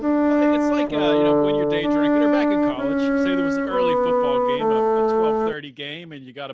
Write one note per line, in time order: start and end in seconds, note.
0.00 0.90 D4
0.90 1.82 D3
1.82 2.74 D4
2.77 3.69 C#4
3.70 4.58 B3
4.58 5.50 A3